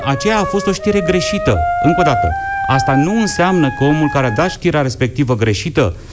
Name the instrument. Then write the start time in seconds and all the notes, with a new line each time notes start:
flute
0.00 C#5
0.78 D#5
1.53 F5
2.29 G5
3.06 G#5